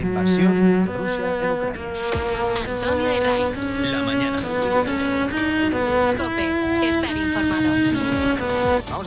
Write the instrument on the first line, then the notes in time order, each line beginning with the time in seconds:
cello
0.02 F#3
0.86 B3
1.76 A#3
2.65 B3
3.55 C#4
4.42 B3
4.86 C#4
5.30 D#4
5.72 B3
6.17 E4
7.07 D#4
7.94 C#4
8.39 B3